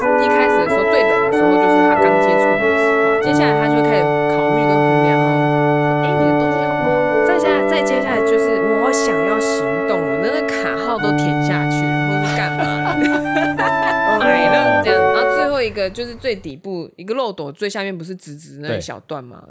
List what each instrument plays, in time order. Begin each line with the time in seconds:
0.00 tuba B3, trombone D4, horn G#4, trumpet B4
0.65 tuba C#4, trombone E4, horn A4, trumpet E5
1.30 tuba D4, trombone D4, trumpet F#5
1.95 tuba G3, horn B4, trumpet E5
2.58 tuba A3, trombone C#4, horn A4
3.21 tuba D3, trombone D4, trumpet F#5
6.16 tuba D4
6.47 tuba C#4
6.80 tuba B3, horn B4
7.11 tuba A3
7.43 tuba G3, trumpet E5
8.08 tuba A3, trombone C#4, horn A4
10.97 tuba D3, trombone D4, trumpet F#5
12.94 tuba D4
13.23 trumpet G5
13.56 tuba C#4, trombone E4, trumpet A5
14.20 tuba B3, trombone D4, horn D5, trumpet G5
14.82 tuba A3, trombone F#4, horn C#5, trumpet F#5